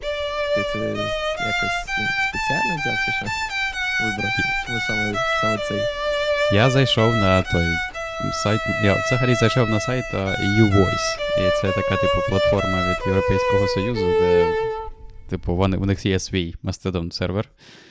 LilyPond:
\new Staff \with { instrumentName = "violin" } { \time 4/4 \tempo 4 = 129 d''2 dis''4 f''4 | g''4 a''4 g''4 a''8 g''8 | fis''4 g''4 fis''4 e''4 | d''2. e''4 |
fis''4 e''2.~ | e''2 fis''4 e''4 | d''4 cis''4. d''8 e''4 | b'2 a'2 | }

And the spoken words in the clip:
Ти це якось спеціально взяв чи що? Вибрав? Чому саме, саме цей? Я зайшов на той сайт. Я взагалі зайшов на сайт EU Voice. І це така, типу, платформа від Європейського Союзу, де, типу, вони, у них є свій Mastodon сервер.